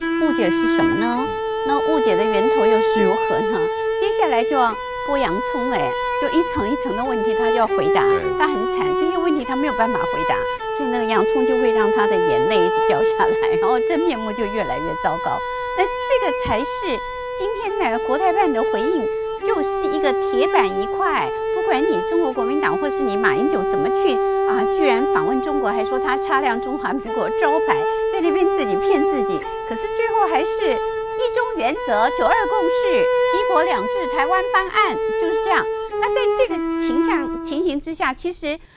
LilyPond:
\new Staff \with { instrumentName = "violin" } { \time 4/4 \tempo 4 = 51 e'4 a'2. | b'2 a'8 g'8 fis'4 | b'4 a'2. | b'2. a'4~ |
a'8 g'4. a'4 g'4~ | g'2. a'4 | g'4 a'2 b'4~ | b'4. a'4 gis'8 e'4 | }